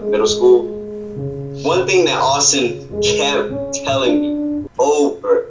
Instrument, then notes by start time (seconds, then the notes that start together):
tuba
0.00 G#3
1.15 C#3
2.91 G#3
3.50 C#4
4.04 D4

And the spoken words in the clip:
middle school. One thing that Austin kept telling me over